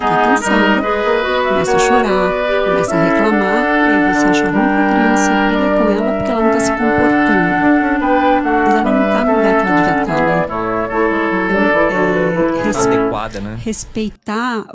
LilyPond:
<<
  \new Staff \with { instrumentName = "flute" } { \time 4/4 \tempo 4 = 146 gis'4 dis''2~ dis''8 e''8 | fis''4 d''2 e''4 | fis''2. g''4~ | g''4. d''4 e''4.~ |
e''8 fis''2. g''8~ | g''8 fis''4 e''2 fis''8~ | fis''8 e''8 d''8 cis''2~ cis''8 | d''4 cis''8 b'4. a'4 | }
  \new Staff \with { instrumentName = "oboe" } { \time 4/4 dis'4 ais'4 b'2 | cis''4 b'2 a'4~ | a'2. ais'4~ | ais'2.~ ais'8 a'8~ |
a'2.~ a'8 b'8~ | b'8 fis'4 b'4 a'4.~ | a'8 gis'4 e'4 a'4.~ | a'2~ a'8 gis'8 e'4 | }
  \new Staff \with { instrumentName = "clarinet" } { \time 4/4 b4 dis'4 gis'4 fis'4~ | fis'2 g'4 e'4 | d'1~ | d'2.~ d'8 cis'8~ |
cis'8 d'2.~ d'8~ | d'2~ d'8 cis'4 d'8 | cis'8 b4 a4 e'4. | d'8 e'8 fis'4 e'8. d'16 cis'4 | }
  \new Staff \with { instrumentName = "bassoon" } { \time 4/4 gis4 g4 gis8 ais8 b4 | ais4 b2 cis'4 | d'2 d4 g4~ | g2.~ g8 a8~ |
a8 d2 d'8 cis'8 b8~ | b8 a4 g4 a4 d8~ | d8 e4 a,4 a8 gis8 fis8~ | fis8 e8 d4 e4 a,4 | }
>>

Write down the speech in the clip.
ficar cansada, começa a chorar, começa a reclamar, e aí você acha ruim com a criança e briga com ela porque ela não está se comportando. Mas ela não está no lugar que ela devia estar, tá, né? Então, é, res... tá adequada, né? respeitar